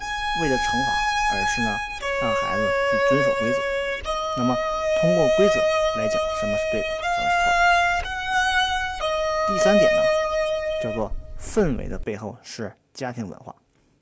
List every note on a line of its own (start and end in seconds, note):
0.00 2.00 G#5
2.00 4.00 C#5
4.05 7.02 D#5
7.02 8.02 F5
8.04 9.00 F#5
9.00 11.00 D#5